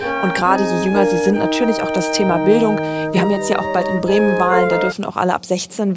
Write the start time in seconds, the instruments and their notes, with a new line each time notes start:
0.00 tuba A#3, trombone C#4, horn A#4, trumpet G5
0.44 tuba C4, trombone D#4, horn G#4, trumpet G#5
0.91 trombone A#3, tuba D4, horn A#4
1.33 tuba D#4, trombone D#4, trumpet G5
2.28 tuba D#3
3.12 tuba G3, trumpet A#5
3.38 horn B4
3.60 horn C#5
4.03 tuba G#3, horn C5, trumpet G#5
4.48 tuba A3, trombone F4, trumpet F5
4.70 trombone D#4